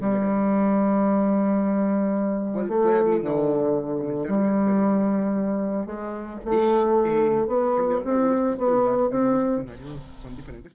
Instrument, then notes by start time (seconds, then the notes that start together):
bassoon
0.00 G3
2.68 A3
3.21 D3
4.27 G3
5.85 G#3
6.44 A3
7.47 B3
8.04 C4
8.57 B3
9.10 C4